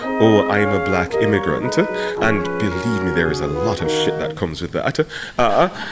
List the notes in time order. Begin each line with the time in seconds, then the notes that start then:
0.00 C4 D#4 G#4 D#5
0.54 C#4 F5
1.09 G3 A#3 A#4 D#5
1.34 C#5
1.59 G#3 D#4 G#4 B4
1.87 F#3
2.17 F3 C#4 C#5
2.43 B4
2.70 F#3 F#4 A#4
3.24 C#3 G#4
3.50 B3 F4
3.77 D#3 A#3 D#4 F#4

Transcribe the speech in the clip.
oh, I'm a black immigrant, and believe me, there is a lot of shit that comes with that. Uh,